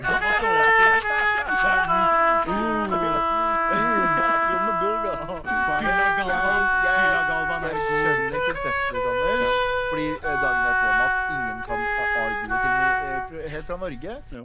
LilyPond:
\new Staff \with { instrumentName = "oboe" } { \time 4/4 \tempo 4 = 144 fis'8 gis'8 a'4. gis'4 fis'8~ | fis'8 e'4. dis'4 e'4~ | e'1~ | e'4 fis'4 g'4 fis'4~ |
fis'2~ fis'8 a'4. | b'8 cis''4 b'2~ b'8~ | b'8 fis'2.~ fis'8 | gis'2 fis'2 | }